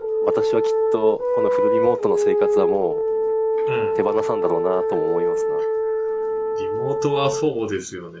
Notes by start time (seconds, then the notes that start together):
0.00 A4
1.19 B4
1.98 G#4
2.81 A4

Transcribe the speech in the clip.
私はきっと、このフルリモートの生活はもうんう手放さんだろうなとも思いますな。リモートはそうですよね。